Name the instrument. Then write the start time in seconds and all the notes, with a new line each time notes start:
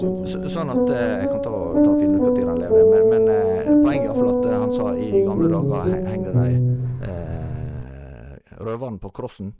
tuba
0.00 F#3
0.73 B3
1.21 C#4
1.73 D4
2.19 B3
2.69 A3
3.65 D4
3.92 C#4
4.14 B3
5.11 G3
5.36 E3
5.58 C#3
5.84 F#3
6.32 B2